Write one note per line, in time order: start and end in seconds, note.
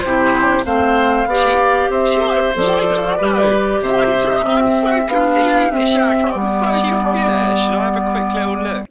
0.00 0.65 C3
0.00 0.64 E4
0.00 0.65 G4
0.00 0.63 C5
0.64 1.25 A3
0.64 1.27 C4
0.64 1.28 C5
0.64 1.91 F5
1.25 1.88 B3
1.25 2.54 G4
1.25 1.90 D5
1.89 2.52 C4
1.89 3.16 C5
1.89 2.55 E5
2.54 3.19 F3
2.54 3.17 A4
2.54 3.83 D5
3.17 3.81 G3
3.17 4.44 G4
3.17 3.80 B4
3.81 4.44 C3
3.81 4.45 C5
3.81 5.08 E5
4.44 5.07 C4
4.44 8.85 G4
5.07 5.70 B3
5.07 5.69 D4
5.07 5.71 F5
5.69 6.32 C4
5.69 6.34 C4
5.69 6.30 E5
6.30 8.85 G3
6.30 8.85 B3
6.30 8.83 D5